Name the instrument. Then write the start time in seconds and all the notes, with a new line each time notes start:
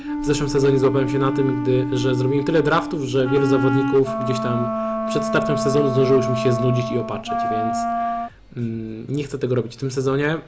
clarinet
0.00 D4
3.21 C#4
4.02 A3
7.25 A#3